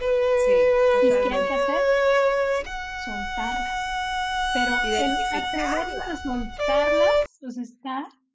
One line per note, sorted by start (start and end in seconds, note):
0.00 1.32 B4
1.32 2.63 C#5
2.65 6.58 F#5
6.58 7.24 D5